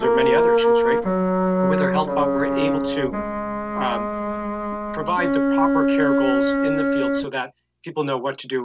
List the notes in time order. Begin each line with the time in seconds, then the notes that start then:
0.00 A#3
1.03 F#3
2.05 C#3
3.11 G#3
5.16 C#4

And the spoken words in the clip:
There are many other issues, right? But with our health bot, we're able to um, provide the proper care goals in the field so that people know what to do